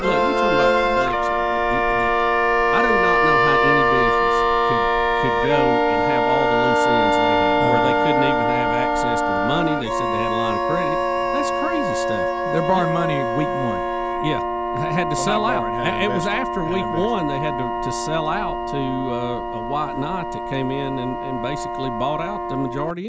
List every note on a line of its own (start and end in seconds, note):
0.00 1.10 A3
0.00 5.47 F4
0.00 1.09 C5
0.00 1.10 F5
1.10 22.91 A#3
1.10 9.83 A#4
1.10 5.48 D5
5.47 9.83 D4
5.47 9.84 F5
9.84 22.91 F4
9.84 14.20 C#5
9.84 22.91 A#5
14.20 22.91 D5